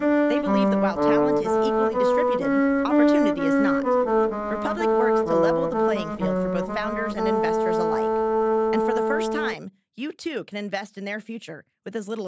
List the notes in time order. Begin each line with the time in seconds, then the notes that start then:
0.00 D4
0.45 G3
0.94 D3
1.44 A3
1.92 B3
2.39 C#4
2.88 D4
3.35 C#4
3.82 B3
4.04 A3
4.29 G#3
4.77 A3
5.24 E3
5.71 A3
5.93 G#3
6.20 F#3
6.66 G#3
7.16 A3